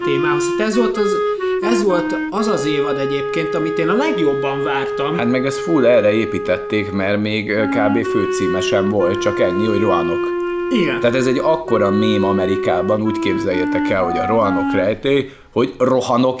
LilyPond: \new Staff \with { instrumentName = "clarinet" } { \time 4/4 \tempo 4 = 129 f'4. fis'8 gis'4 fis'8 f'8 | dis'4 gis'2.~ | gis'1~ | gis'1~ |
gis'16 cis'4 fis'2 f'8.~ | f'1~ | f'4 fis'2. | e'4 d'4 b4 cis'4 | }